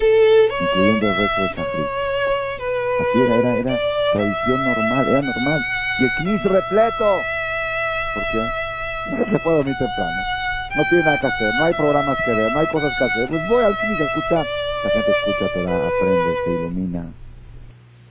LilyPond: \new Staff \with { instrumentName = "violin" } { \time 4/4 \tempo 4 = 115 a'4 cis''4 e''4 cis''4~ | cis''4 b'2 d''4 | e''2 fis''2 | e''1~ |
e''2~ e''8 fis''4.~ | fis''8 g''4 fis''4 e''4.~ | e''8 fis''4 e''2 d''8~ | d''2 b'2 | }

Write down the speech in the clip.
incluyendo el resto de Shachrit. Así era, era, era tradición normal, era normal. Y el Knis repleto. ¿Por qué? No se puede dormir temprano. No tiene nada que hacer, no hay programas que ver, no hay cosas que hacer. Pues voy al Knis a escuchar. La gente escucha Torah, aprende, se ilumina